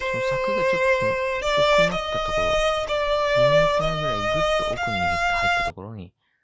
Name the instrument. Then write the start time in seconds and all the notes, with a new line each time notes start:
violin
0.00 C5
1.42 D5
1.90 D#5
2.88 D5
3.80 D#5
4.76 F5